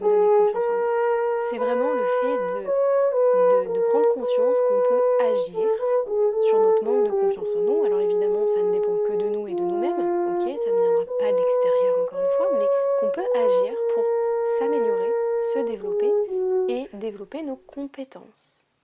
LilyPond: \new Staff \with { instrumentName = "horn" } { \time 4/4 \tempo 4 = 114 gis'4 ais'2 b'4~ | b'4 cis''4 b'4 ais'4 | b'2~ b'8 a'8 b'8 gis'8 | a'4 gis'8 g'8 gis'2~ |
gis'2 f'2 | ais'4 b'2 cis''4~ | cis''4 b'4 ais'2~ | ais'2 gis'4 fis'4 | }